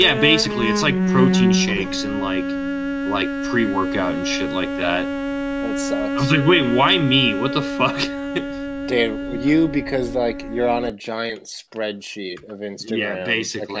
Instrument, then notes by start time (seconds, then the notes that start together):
cello
0.00 A3
0.44 G#3
0.85 F#3
1.83 C#4